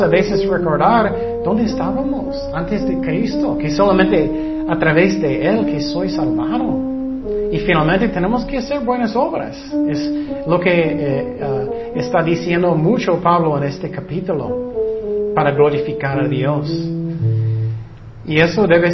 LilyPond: \new Staff \with { instrumentName = "tuba" } { \time 4/4 \tempo 4 = 108 gis8 g8 f4 ais4 c'4 | cis'4 c'4 d'4 dis'4~ | dis'2 d'4 dis'4 | c'4 gis4 cis'2~ |
cis'4. d'4 cis'4 d'8 | b8 gis8 ais8 b4 fis4.~ | fis2 b8 a8 gis4 | a4 d4 e4 a,4 | }